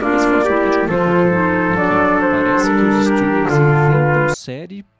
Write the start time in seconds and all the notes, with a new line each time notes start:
0.00 A#3 D4 F4 D5
0.44 E4 G4
0.88 F3 F4 A4 C5
1.31 D#4
1.75 F#3 D4 D5
2.21 C5
2.59 G3 A#4
3.05 G4
3.49 D3 F4 A4
3.91 B4